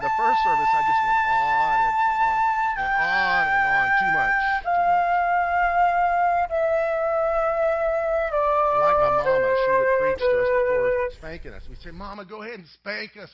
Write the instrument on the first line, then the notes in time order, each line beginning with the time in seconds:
flute
0.00 A5
2.76 G5
4.64 F5
6.49 E5
8.31 D5
9.24 C5
10.19 B4